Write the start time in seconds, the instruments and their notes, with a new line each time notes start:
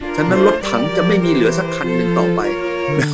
0.00 cello A#3, viola D4, violin F4 A#4
0.29 cello A3, violin C5
0.60 cello G3, viola G4, violin A#4 D5
0.90 cello F3
1.21 cello E3, violin C5
1.80 cello F3, viola F4, violin A4
2.40 cello A#3, violin A#4 C#5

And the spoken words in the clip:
ฉะนั้นรถถังจะไม่มีเหลือสักคันหนึ่งต่อไปอืมนะ